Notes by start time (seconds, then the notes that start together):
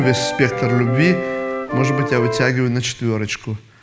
0.00 B3 D4 D5 G5
0.40 G3 G4 B4
0.50 F5
0.84 C4 C5 E5
1.68 D4 F4 A4 D5
2.09 A3 E4 C5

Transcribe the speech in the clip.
весь спектр любви, может быть, я вытягиваю на четверочку,